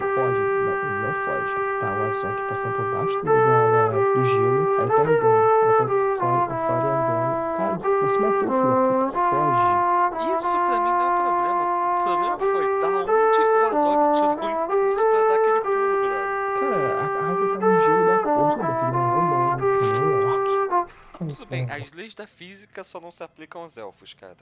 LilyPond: \new Staff \with { instrumentName = "trombone" } { \time 4/4 \tempo 4 = 92 g'1~ | g'4 a'4 g'4. a'16 ais'16 | a'4 g'8 f'8 e'2 | g'4 c'4 f'4. e'8 |
f'2. g'4 | a'4 d'4 e'8 g'8 a'4 | g'2. a'4 | d'8 e'8 f'4 g'4.~ g'16 f'16 | }